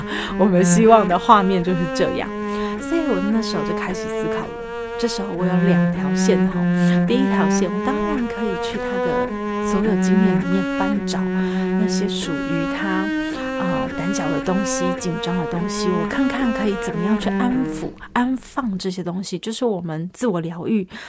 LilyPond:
\new Staff \with { instrumentName = "cello" } { \time 4/4 \tempo 4 = 108 gis8 g8 f8 gis8 ais4 c'4 | gis4 cis'4 gis4 a4 | ais4.~ ais16 f4 fis4 f16~ | f8. g4 gis4 ais4 b16~ |
b8. gis4 fis4 cis'4 fis16~ | fis2 cis'4 dis'4 | c'4 cis'4 c'4 ais4 | gis4 cis'8 c'8 ais8 gis8 g8 dis8 | }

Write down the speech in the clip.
我们希望的画面就是这样，所以我那时候就开始思考了。这时候我有两条线哈，第一条线我当然可以去他的。所有经验里面翻找那些属于他啊、呃、胆小的东西、紧张的东西，我看看可以怎么样去安抚、安放这些东西，就是我们自我疗愈